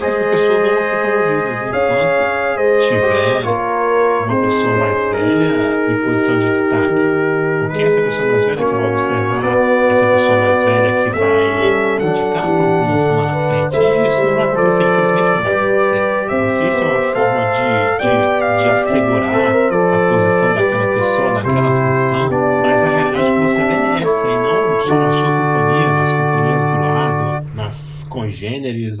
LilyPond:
<<
  \new Staff \with { instrumentName = "trumpet" } { \time 4/4 \tempo 4 = 70 dis''2 f''4 dis''4 | cis''4 c''4 ais'2~ | ais'4 b'4 cis''4 d''4~ | d''4 e''4 fis''2 |
e''4 d''2 e''4 | f''4 g''8 f''8 e''4 d''4~ | d''4 c''4 d''4 e''4 | cis''4 d''2. | }
  \new Staff \with { instrumentName = "horn" } { \time 4/4 c''2 cis''4 c''4 | ais'4 gis'2 g'4~ | g'4 gis'4 fis'2~ | fis'4 a'4. g'8 a'8 b'8 |
c''2 b'4 c''4~ | c''4 d''4. c''4. | b'4 g'2. | a'1 | }
  \new Staff \with { instrumentName = "trombone" } { \time 4/4 gis'2.~ gis'8 g'8 | f'4 dis'2.~ | dis'2 cis'4 b4~ | b4 cis'4 d'2 |
e'4 a'4 g'2 | a'4 g'4. a'16 ais'16 a'4 | g'8 f'8 e'4 d'4 c'8 d'8 | e'4 fis'2. | }
  \new Staff \with { instrumentName = "tuba" } { \time 4/4 gis2 cis'4 gis4 | ais4 c'8 cis'8 dis'2 | dis4 gis4 ais4 b4~ | b4 a8 g8 fis8 e8 d4 |
a8 g8 f4 g4 c'8 b8 | a4 b4 c'4 f4 | g4 c4 b4 c'4 | a4 d2. | }
>>